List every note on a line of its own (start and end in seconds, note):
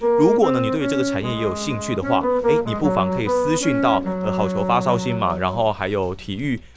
0.00 0.40 A#3
0.40 0.78 C4
0.78 1.18 C#4
1.22 2.01 G#3
2.01 2.21 C#4
2.21 2.41 B3
2.42 2.62 A#3
2.64 2.82 G#3
2.82 3.22 F#3
3.24 3.60 B3
3.60 4.00 C#4
4.04 5.65 F#3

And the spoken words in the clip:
如果呢你对于这个产业也有兴趣的话，诶，你不妨可以私讯到呃好球发烧星嘛，然后还有体育。